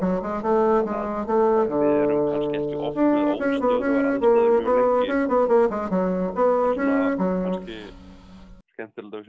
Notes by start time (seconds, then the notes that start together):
0.00 F#3
0.22 G#3
0.42 A3
0.84 G#3
1.26 A3
1.67 D3
2.94 D4
3.39 C#4
3.60 B3
3.79 C#4
4.20 A#3
4.64 B3
5.07 C#4
5.28 B3
5.48 A#3
5.69 G#3
5.89 F#3
6.35 B3
6.75 C#4
7.18 F#3